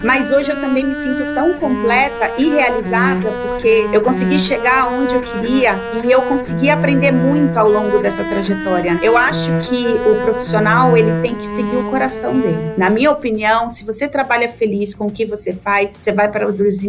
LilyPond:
\new Staff \with { instrumentName = "cello" } { \time 4/4 \tempo 4 = 149 d'4 cis'4 d'2 | gis4 ais4 b4 fis4 | b4 gis4 fis4 ais4 | b4 ais8 gis8 ais4 b4 |
e2. b4 | e'4 dis'4 e'4 e4 | b2 e2 | gis2 a2 | }